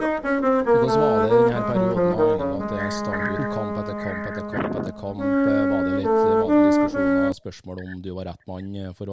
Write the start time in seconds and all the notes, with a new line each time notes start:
0.00 D#4
0.23 C#4
0.41 C4
0.65 A#3
0.86 A3
1.28 A#3
1.54 G#3
1.73 F#3
1.94 F3
2.16 D#3
2.37 C#3
2.58 G#3
5.16 C#4
6.02 A3
6.46 D4
6.93 C#4